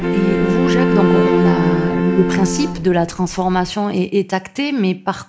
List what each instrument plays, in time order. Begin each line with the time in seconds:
0.00 cello F3, viola C4, violin F4 A4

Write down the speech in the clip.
Et vous, Jacques, donc on a le principe de la transformation est, acté, mais par